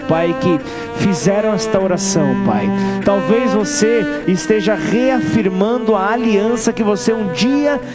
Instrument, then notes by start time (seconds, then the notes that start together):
cello
0.00 C4
0.60 A#3
1.20 A3
1.82 G3
3.04 C4
3.60 D4
4.23 D#4
5.44 A3
6.63 B3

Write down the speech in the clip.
Pai, que fizeram esta oração, Pai. Talvez você esteja reafirmando a aliança que você um dia